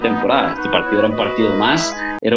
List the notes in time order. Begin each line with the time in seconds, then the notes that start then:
0.00 B2 B3 D#4 B4
0.28 C#4 E4
0.53 B3 D#4 F#4
0.82 E4 C#5
1.09 F#4 B4 D#5
1.38 A#3
1.65 G#3 E4 E5
1.91 D#4 G#5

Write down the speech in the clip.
temporada. Este partido era un partido más, era